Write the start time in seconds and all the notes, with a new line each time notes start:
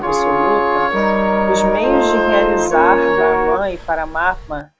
0.00 C#3 F4 G#4 C#5
0.90 G3 D#4 A#4
1.79 A3 F4 C5
2.69 A#3 C#4 C#5
3.15 F#4 A#4